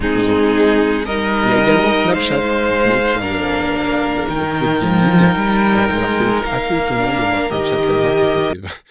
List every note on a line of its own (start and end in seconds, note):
0.00 1.06 G#3
0.00 1.07 C4
0.00 1.05 D#4
0.00 1.05 G#4
1.05 2.13 G3
1.05 3.21 D#4
1.05 2.12 A#4
1.05 2.12 D#5
2.12 3.19 G#3
2.12 3.20 C5
2.12 4.27 F5
3.19 4.26 A#3
3.19 4.28 D4
3.19 8.53 A#4
4.28 4.81 D#3
4.28 6.96 D#4
4.28 6.43 G5
4.81 5.35 F3
5.36 5.89 G3
5.90 6.44 G#3
6.44 7.50 A#3
6.44 7.50 F5
6.97 7.49 D4
7.49 8.53 D#3
7.49 8.53 G4
7.49 8.53 D#5